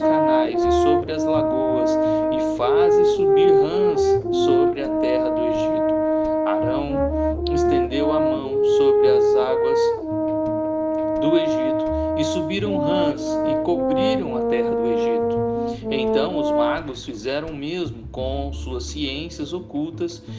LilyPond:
\new Staff \with { instrumentName = "horn" } { \time 4/4 \tempo 4 = 114 dis'4 f'4 dis'2~ | dis'4 gis'4 g'4 gis'8 g'8 | f'4 dis'2.~ | dis'4 cis'8 dis'8 f'4 dis'4 |
gis'2 ais'4 dis'4~ | dis'1 | d'4 dis'4 c'4 ais4~ | ais2 a4 d'4 | }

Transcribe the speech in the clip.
canais e sobre as lagoas, e faze subir rãs sobre a terra do Egito. Arão estendeu a mão sobre as águas do Egito, e subiram rãs e cobriram a terra do Egito. Então os magos fizeram o mesmo com suas ciências ocultas